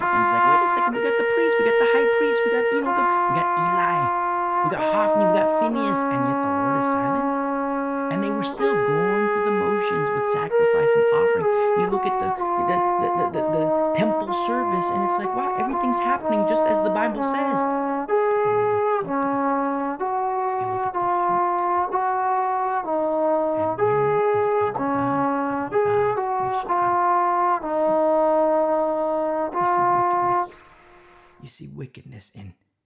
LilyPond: \new Staff \with { instrumentName = "trombone" } { \time 4/4 \tempo 4 = 63 f'4 ais'2 f'4~ | f'4 dis'4 cis'2~ | cis'4 gis'2 ais'4 | gis'8 fis'8 f'4 dis'4 f'4 |
fis'8 f'8 dis'4 cis'4 gis'4 | cis'4 fis'4 f'4 fis'4 | dis'4 gis'4 cis'4 gis'8 fis'8 | f'4 dis'2 f'4 | }